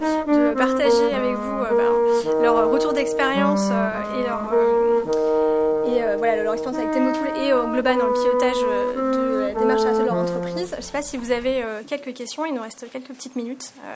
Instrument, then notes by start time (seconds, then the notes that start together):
bassoon
0.00 D#4
0.25 D4
0.54 C4
0.83 A#3
1.10 G#3
1.67 A#3
2.23 D#3
3.34 G3
3.92 G#3
4.49 A#3
5.04 D#3
6.71 D#4
7.84 B3
8.94 C4
9.54 A3
10.08 F3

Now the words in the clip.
de partager avec vous bah, leur retour d'expérience et leur. Et voilà, leur expérience avec Temotool et au global dans le pilotage de la démarche à de leur entreprise. Je ne sais pas si vous avez quelques questions, il nous reste quelques petites minutes,